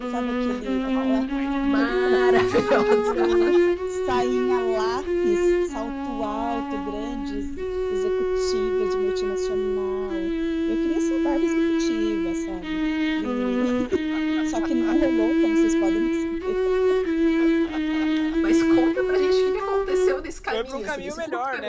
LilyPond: \new Staff \with { instrumentName = "viola" } { \time 4/4 \tempo 4 = 95 b4 c'4 cis'4 fis'4 | gis'4 f'4 fis'2 | f'4 cis'2. | fis'1 |
e'1 | dis'4 b4 dis'4 e'4~ | e'2 fis'4 e'4 | dis'4 e'4 fis'4 g'8 fis'8 | }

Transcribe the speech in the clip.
Sabe aquele aquela maravilhosa sainha lápis, salto alto, grande, executiva de multinacional. Eu queria ser a Barbie executiva, sabe? E só que não rolou, como vocês podem perceber. Mas conta pra gente o que que aconteceu nesse caminho. Foi pra um assim, caminho melhor, né?